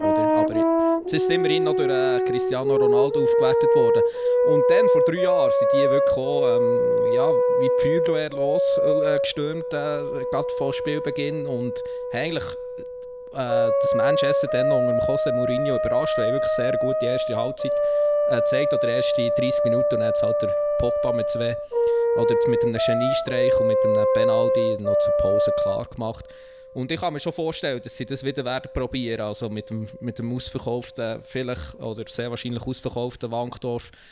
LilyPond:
\new Staff \with { instrumentName = "horn" } { \time 4/4 \tempo 4 = 58 dis'8 e'8 fis'4. gis'8 ais'4 | b'4 cis''4 b'2 | cis''4 b'2.~ | b'4 cis''4 dis''2~ |
dis''4 d''2.~ | d''4 ais'4 e''8 c''4. | d''4 c''2.~ | c''1 | }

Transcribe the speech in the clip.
oder? Aber jetzt ist immerhin noch durch äh, Cristiano Ronaldo aufgewertet worden. Und dann, vor drei Jahren, sind die wirklich auch, ähm, ja, wie die Feuerwehr losgestürmt, äh, gerade vor Spielbeginn und eigentlich äh, das Manchester dann unter dem Jose Mourinho überrascht, weil wirklich sehr gute erste Halbzeit äh, gezeigt, oder die 30 Minuten, und dann hat es halt der Pogba mit zwei, oder mit einem Geniestreich und mit einem Penalty noch zur Pause klar gemacht. Und ich kann mir schon vorstellen, dass sie das wieder werden probieren, also mit dem, mit dem ausverkauften, vielleicht oder sehr wahrscheinlich ausverkauften Wankdorf